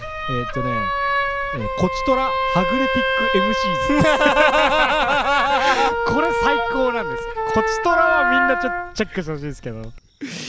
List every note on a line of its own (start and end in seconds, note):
0.00 0.53 D#5
0.53 1.59 C#5
1.59 5.20 C5
5.21 5.48 C#5
5.49 5.75 C5
5.75 7.35 A#4
7.35 7.87 A4
7.87 8.94 F4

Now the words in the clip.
えーっとね えーコチトラハグレティック MCs これ最高なんです。コチトラはみんなちょチェックしてほしいですけど。